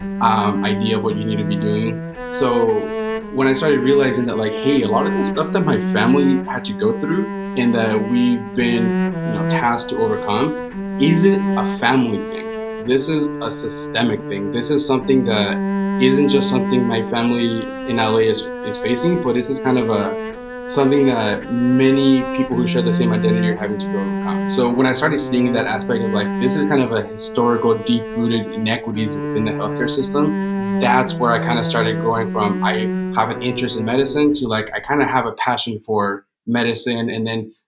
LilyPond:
\new Staff \with { instrumentName = "cello" } { \time 4/4 \tempo 4 = 56 g4 e4 b8 a8 gis4 | a8 g8 fis4 g2 | fis8 e8 b4 g4 a4 | d2 g2 |
c'4 b4 a4 b4 | c'4 f4 g4 c4 | g4 a2 d4 | g4 e4 fis4 b,4 | }